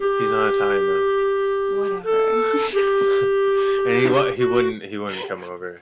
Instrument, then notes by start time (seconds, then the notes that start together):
clarinet
0.00 G4
2.03 A4
2.72 G4
4.37 F#4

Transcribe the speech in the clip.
He's not Italian though. Whatever. And he he wouldn't he wouldn't come over.